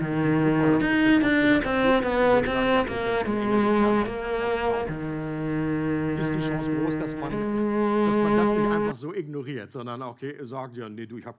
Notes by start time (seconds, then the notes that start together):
0.00 D#3
0.80 D#4
1.21 D4
1.64 C4
2.03 B3
2.46 C4
2.87 A#3
3.25 G#3
4.05 A#3
4.88 D#3
7.30 G#3